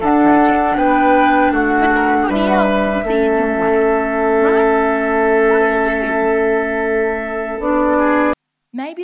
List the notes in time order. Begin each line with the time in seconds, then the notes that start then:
0.00 D4 A4 F#5
0.76 B3 B4 G5
1.50 A3 F#4 F#5
2.28 G3 B4 E5
3.03 A3 C#4 A4
7.59 B3 D4 D5
7.98 G#4